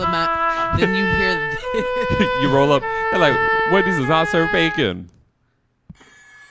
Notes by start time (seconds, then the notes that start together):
0.01 E4
0.79 A4
1.62 B4
2.81 A4
4.01 G#4